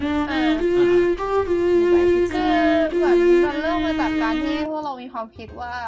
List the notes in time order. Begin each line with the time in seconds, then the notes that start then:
0.00 D4
0.29 D#4
0.58 F4
1.18 G4
1.46 F4
2.29 D#4
2.92 F4
3.49 D#4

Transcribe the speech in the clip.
เอออ่าโนบายติดคือเหมือนมันเริ่มมาจากการที่พวกเรามีความคิดว่า